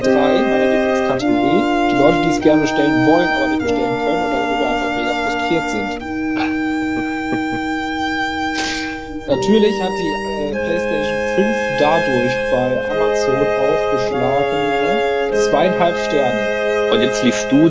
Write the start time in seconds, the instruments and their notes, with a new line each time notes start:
0.00 tuba C4, saxophone G4, clarinet C5, violin D#5
1.19 tuba D4, saxophone F4, clarinet A#4, violin F5
2.40 saxophone D#4, tuba D#4, violin G5
3.59 tuba A#3, saxophone D4, violin F5
5.99 saxophone D#4, tuba D#4, violin G5
9.30 tuba G3, violin A#5
10.51 tuba G#3, clarinet C5, violin G#5
12.89 saxophone G#4, violin D#5
14.10 tuba C#4, clarinet C#5, violin F5
15.29 tuba G#3, clarinet C5, violin D#5